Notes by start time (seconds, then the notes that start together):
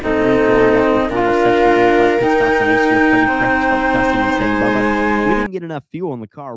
0.00 C4 D#4 A4 D#5
1.09 D4 F4 A#4 F5
2.20 D#4 G5
3.27 C4 C5
4.38 G#3 G#5